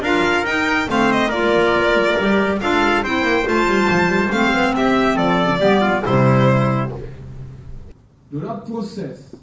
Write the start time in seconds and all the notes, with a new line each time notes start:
0.00 D4 F4 A#4 F5
0.44 D#4 G5
0.87 A3 C4 C5 F5
1.12 D#5
1.28 A#3 F4 A#4 D5
2.18 G3 G4
2.60 D4 F4 A4 F5
3.02 C4 E4 C5 G5
3.22 A#3
3.43 A3 F4 A5
3.66 G3
3.90 F3
4.07 G3
4.31 A3 C4 F5
4.53 B3
4.74 C4 G4 E5
5.15 F3 A4 D5
5.59 G3 B3 G4
5.80 F4
6.04 C3 G3 E4 C5